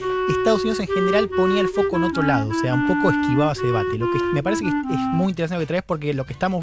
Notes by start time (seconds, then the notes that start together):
0.00 F#4
0.86 G4
1.28 F#4
1.72 G4
1.91 E4
2.12 C#4
2.47 E4
2.67 D4
3.54 F#4
3.97 F4
4.42 E4
4.61 D4
4.82 C4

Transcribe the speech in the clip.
Estados Unidos en general ponía el foco en otro lado, o sea, un poco esquivaba ese debate. Lo que me parece que es, muy interesante lo que traes porque lo que estamos